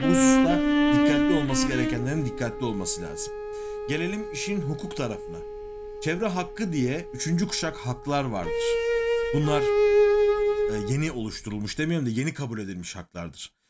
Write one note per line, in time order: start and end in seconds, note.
0.00 0.48 C4
0.48 1.47 D4
1.49 1.71 C4
1.71 1.95 D#4
1.95 8.39 G#4
8.43 9.43 A#4
9.43 10.91 G#4